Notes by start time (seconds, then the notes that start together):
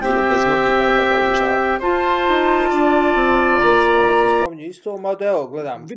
0.00 C4 G4 E5 G5
1.79 F4 C5 A5
2.28 D#4
2.69 D4 D5
3.14 C4
3.58 A#3 A#5